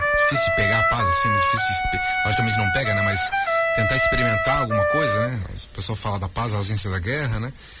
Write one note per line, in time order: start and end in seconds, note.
0.00 0.31 D5
0.33 0.95 E5
0.97 1.56 C#5
1.56 2.81 F#5
2.84 3.12 E5
3.12 3.28 F#5
3.31 3.46 G5
3.46 4.69 E5
4.69 5.32 D5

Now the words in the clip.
Difícil de pegar a paz, assim, né? Difícil de. Logicamente não pega, né? Mas tentar experimentar alguma coisa, né? O pessoal fala da paz, a ausência da guerra, né?